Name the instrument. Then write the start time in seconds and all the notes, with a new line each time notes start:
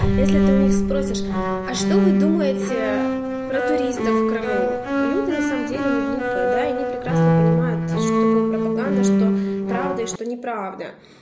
double bass
0.00 G3
1.32 F#3
1.77 G3
2.67 C4
3.53 B3
3.99 A3
4.43 B3
4.84 C#4
5.29 D4
5.75 C#4
6.18 B3
7.07 E3
7.95 A3
8.83 G3
9.71 F#3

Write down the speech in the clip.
если ты у них спросишь, а что вы думаете про туристов в Крыму. Люди на самом деле не глупые, да, и они прекрасно понимают, что такое пропаганда, что правда и что неправда.